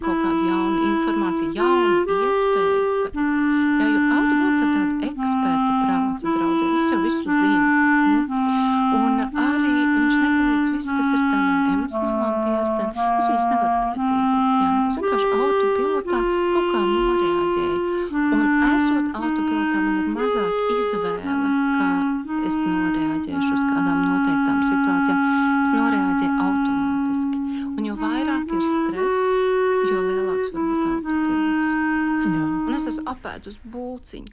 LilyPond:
\new Staff \with { instrumentName = "clarinet" } { \time 4/4 \tempo 4 = 58 e'4. f'8 g'4 d'4~ | d'4 c'4 e'4 d'4 | c'4 d'4. cis'4 a8~ | a8 ais4 c'4 g'4 f'8~ |
f'4. d'4 dis'4 gis'8~ | gis'8 cis'4 dis'4 cis'4.~ | cis'2. dis'8 e'8 | fis'4. e'8 dis'2 | }